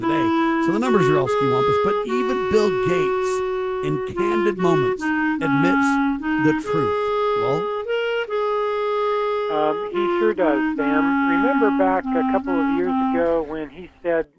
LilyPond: \new Staff \with { instrumentName = "clarinet" } { \time 4/4 \tempo 4 = 145 e'2 fis'4 gis'4~ | gis'4 fis'2.~ | fis'2 f'4 fis'4 | dis'4 cis'2 dis'4 |
gis'2. ais'4 | gis'1 | f'4 dis'4 cis'2~ | cis'4 c'4 cis'4 c'4 | }